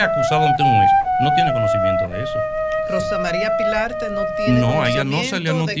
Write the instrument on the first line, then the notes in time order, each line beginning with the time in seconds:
flute
0.00 E5
0.27 F#5
0.58 G5
1.03 F#5
1.47 E5
2.09 D#5
3.25 E5
3.88 D#5